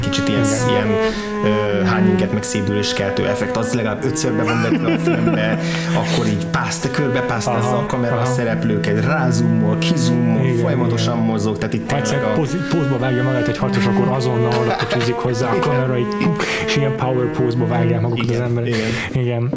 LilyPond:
\new Staff \with { instrumentName = "cello" } { \time 4/4 \tempo 4 = 106 cis'4 b8 a8 gis4 fis4 | b2. dis4 | e1 | b4 gis4 b4 e4~ |
e1~ | e4 b4 cis'4 d'4 | g4 a4 ais4 b4 | gis4 a4 dis4 e4 | }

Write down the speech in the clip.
kicsit ilyen, Igen. ilyen uh, hányinget meg szédülés keltő effekt, az legalább ötször be van vetve a filmbe, akkor így pászta, körbe pásztázza a kamera Aha. a szereplőket, rázumol, kizumol, Igen, folyamatosan Igen. mozog, tehát itt tényleg a... pózba vágja magát egy harcos, akkor azonnal oda hozzá a kamera, és ilyen power pózba vágják magukat Igen, az emberek. Igen. Igen.